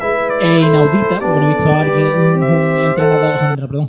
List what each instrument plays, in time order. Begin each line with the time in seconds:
0.00 tuba G#3, trombone E4, horn B4, trumpet E5
0.29 trumpet D5
0.58 tuba A3, horn A4, trumpet C5
1.17 tuba B3, trombone D4, horn G4, trumpet D5
1.48 horn A4
1.77 tuba G3, trombone G4, horn B4
2.33 tuba C4, horn C5
2.40 trumpet E5
2.96 tuba A3, trombone A4, trumpet F#5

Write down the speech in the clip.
e inaudita, porque no he visto a alguien, un, un entrenador, o sea, un entrenador,